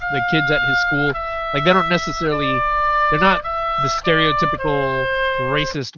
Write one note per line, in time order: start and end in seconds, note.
0.00 1.13 F5
1.13 2.29 E5
2.30 3.43 D5
3.43 4.01 E5
4.03 4.58 D5
4.58 5.73 C5